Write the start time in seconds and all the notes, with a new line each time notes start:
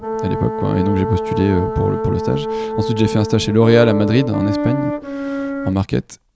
0.00 A3
3.58 D3
4.29 D4
5.01 C#4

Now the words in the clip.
à l'époque. quoi. Et donc, j'ai postulé euh, pour, le, pour le stage. Ensuite, j'ai fait un stage chez L'Oréal à Madrid, en Espagne, en market